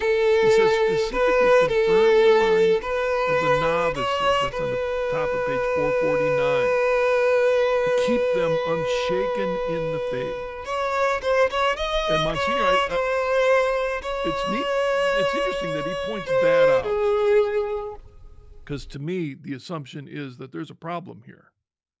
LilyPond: \new Staff \with { instrumentName = "violin" } { \time 4/4 \tempo 4 = 107 a'2 b'4 a'4~ | a'4 b'2 cis''4 | b'1~ | b'1~ |
b'2. cis''4 | c''8 cis''8 dis''4 cis''4 c''4~ | c''4 cis''2.~ | cis''4 c''4 gis'2 | }